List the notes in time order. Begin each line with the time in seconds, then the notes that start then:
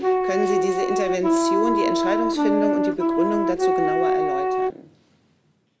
0.00 F#4
1.20 E4
2.35 D4
2.96 E4
3.55 F#4